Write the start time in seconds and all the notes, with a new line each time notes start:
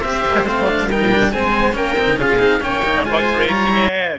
0.00 C4 G4 C5 E5
0.25 A#3
0.45 A3 C4 F5
0.66 D4
0.88 G3 D#4 A#4 G5
1.11 D4
1.31 G#3 C4 C5 G#5
1.73 A#3 C#4 A#4 G5
1.95 C4 D#4
2.16 C#4 F4 G#4 F5
2.38 C4 D#4
2.60 A#3 C#4 C#5 G5
2.84 D#4
3.02 G#3 F4 C5 G#5
3.47 G3 C#5 A#5
3.69 E4